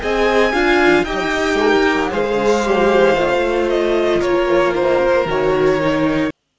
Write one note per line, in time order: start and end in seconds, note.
0.00 0.53 C4
0.00 0.53 G#4
0.00 0.52 D#5
0.00 1.04 G#5
0.52 1.03 D4
0.52 1.05 F4
0.52 1.04 F5
1.03 2.08 D#4
1.03 2.11 G4
1.03 1.57 D#5
1.03 2.09 G5
1.59 2.10 A#4
2.10 3.15 G#3
2.10 2.64 G#4
2.10 4.19 C5
2.10 3.69 F5
2.65 3.16 G4
3.15 4.21 A3
3.15 5.26 F4
3.69 4.21 D#5
4.19 5.25 A#3
4.19 6.30 A#4
4.19 4.74 C#5
4.75 5.27 C5
5.25 6.30 D#3
5.25 5.79 F#4
5.25 6.30 C#5
5.80 6.30 D#4